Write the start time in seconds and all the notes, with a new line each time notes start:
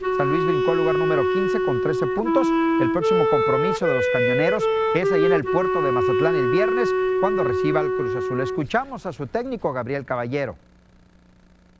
0.00 F#4
2.21 E4
2.99 A4
3.80 B4
4.58 A4
5.00 G4
5.43 F#4